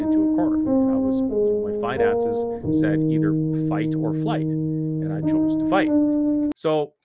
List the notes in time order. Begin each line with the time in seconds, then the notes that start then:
0.00 D#4
0.66 C4
1.29 G#3
1.96 A#3
2.64 D#3
5.22 D#4
5.86 D4